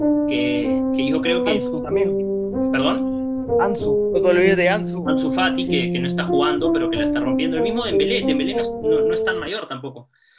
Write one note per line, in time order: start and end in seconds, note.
0.00 0.63 D4
0.64 1.24 C4
1.24 1.87 B3
1.89 2.52 G3
2.53 3.48 C4
3.48 3.80 A#3
3.80 4.11 G#3
4.11 4.41 G3
4.41 5.04 F3
5.04 5.67 C4
5.67 6.27 F3
6.27 6.59 F4
6.63 6.94 E4
6.95 7.24 D4
7.24 7.56 C4
7.56 7.87 A#3
7.90 8.21 G3
8.21 8.52 C4
8.52 8.82 A#3
8.82 9.45 A3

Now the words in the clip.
que, yo creo que... Ansu también. ¿Perdón? Ansu. No te olvides de Ansu. Ansu Fati, que, no está jugando, pero que la está rompiendo. El mismo Dembélé. Dembélé no, no, no es tan mayor tampoco.